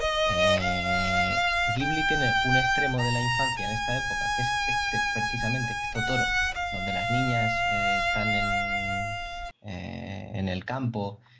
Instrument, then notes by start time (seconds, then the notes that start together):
violin
0.00 D#5
0.60 F5
1.79 G5
2.98 A#5
3.57 G#5
5.94 F#5
6.55 F5